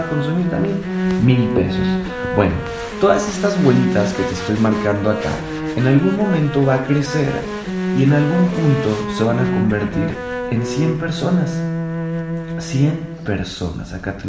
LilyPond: \new Staff \with { instrumentName = "cello" } { \time 4/4 \tempo 4 = 145 b4 e4 fis4 b,4 | fis4 b4 ais4 gis4 | fis2 b8 ais8 gis4 | ais4 dis4 dis'8 cis'8 b8 ais8 |
b8 cis'8 b8 ais8 gis8 fis4 b8~ | b8 a4 gis4 fis4 gis8 | e8 b4 b,4 e4.~ | e1 | }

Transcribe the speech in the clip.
a consumir también mil pesos. Bueno, todas estas bolitas que te estoy marcando acá, en algún momento va a crecer y en algún punto se van a convertir en 100 personas. 100 personas, acá te